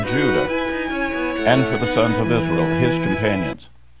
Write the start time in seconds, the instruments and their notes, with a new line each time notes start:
0.00 cello D#4, viola F#4, violin B4 F#5
0.47 cello E4, viola E4, violin G#5
0.71 cello D#4
0.90 cello C#4, violin C#5
1.14 cello B3
1.34 cello A3, violin F#5
1.79 cello B3, viola D#4, violin B4
2.21 cello E3, viola E4, violin G#5
3.13 cello E4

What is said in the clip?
Judah and for the sons of Israel, his companions.